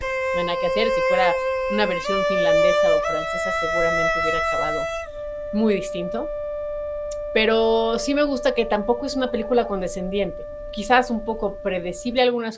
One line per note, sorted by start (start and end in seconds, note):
0.01 2.03 C5
2.03 3.03 D5
3.03 5.05 E5
5.05 12.17 D5